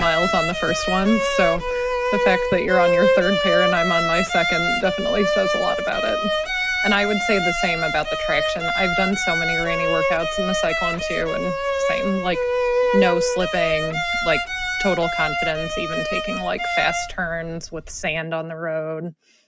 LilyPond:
\new Staff \with { instrumentName = "violin" } { \time 4/4 \tempo 4 = 112 e''4 dis''4 cis''4 b'4~ | b'4 c''4 d''4 e''4 | f''4 d''2 dis''4 | fis''4 f''2 dis''4 |
f''4 fis''4 cis''4 dis''4 | e''8 dis''8 cis''2 b'4~ | b'4 dis''4 f''4 fis''4 | f''4 dis''2 f''4 | }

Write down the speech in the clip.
miles on the first one. So the fact that you're on your third pair and I'm on my second definitely says a lot about it. And I would say the same about the traction. I've done so many rainy workouts in the Cyclone 2, and same like no slipping, like total confidence, even taking like fast turns with sand on the road.